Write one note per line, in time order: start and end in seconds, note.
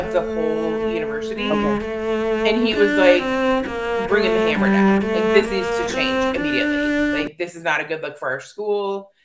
0.02 1.36 A3
1.36 1.81 G#3
1.81 2.71 A3
2.75 3.18 D4
3.18 3.64 C4
3.66 4.09 A#3
4.09 4.55 A3
4.56 5.01 G3
5.01 5.44 A3
5.44 5.90 A#3
5.93 6.35 C4
6.35 7.26 D4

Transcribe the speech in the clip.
of the whole university. Okay. And he was like bringing the hammer down. Like this needs to change immediately. Like this is not a good look for our school.